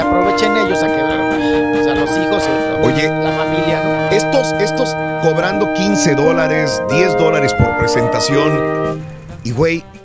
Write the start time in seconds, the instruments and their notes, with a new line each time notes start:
0.00 tuba D4, trombone F4, horn A#4, trumpet F5
0.69 trombone D#4, tuba D#4, trumpet G5
1.36 trombone A#3, tuba D4, trumpet G#5
2.04 tuba D#4, trombone D#4, trumpet G5
2.75 tuba D#3
5.52 tuba D#4
5.86 tuba D4
6.21 tuba C4, horn C5
6.52 tuba A#3
6.88 tuba G#3, trumpet F5
7.58 tuba A#3, trombone D4, horn A#4
7.93 trumpet D#5
8.28 tuba D#3, trombone G4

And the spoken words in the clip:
aprovechen ellos a que. O sea, los hijos. eh, Oye, La familia, ¿no? Estos, estos cobrando 15 dólares, 10 dólares por presentación. Y güey,